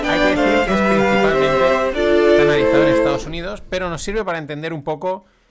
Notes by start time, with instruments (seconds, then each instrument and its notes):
0.00 cello B3, viola D4, violin D5 G5
0.35 cello A3, violin C5 F5
0.66 cello G3, viola G4, violin B4 E5
0.98 violin F5
1.27 cello C4, violin C5 E5
1.92 cello D4, viola F4, violin A4 D5
2.56 cello A3, viola E4, violin C5